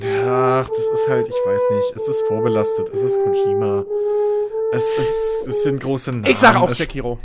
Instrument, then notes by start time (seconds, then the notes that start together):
horn
0.00 G4
0.68 A4
1.30 B4
1.96 A4
2.91 G4
3.87 G#4
4.50 A4
5.47 G#4